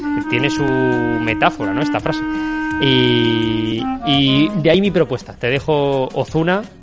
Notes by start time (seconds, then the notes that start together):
0.00 D4
0.22 D#4
1.56 D4
2.01 D#4
3.75 C4
3.98 A#3
4.22 G#3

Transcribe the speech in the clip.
Tiene su metáfora, ¿no? Esta frase. Y, de ahí mi propuesta. Te dejo Ozuna,